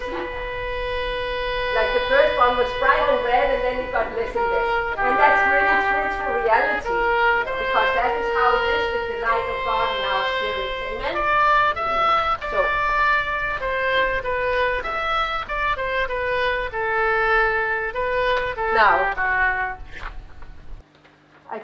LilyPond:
\new Staff \with { instrumentName = "oboe" } { \time 4/4 \tempo 4 = 97 b'1~ | b'2. ais'4 | g'2~ g'8 gis'8 ais'4 | c''4 ais'2 c''4~ |
c''2 d''4 e''4 | d''2 c''4 b'4 | e''4 d''8 c''8 b'4 a'4~ | a'4 b'4 a'8 g'8 fis'4 | }